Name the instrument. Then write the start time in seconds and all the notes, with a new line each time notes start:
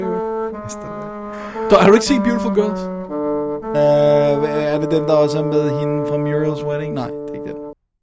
bassoon
0.00 A3
0.51 G#3
1.52 A3
2.05 G3
2.56 F#3
3.08 D3
3.61 A3
4.65 D3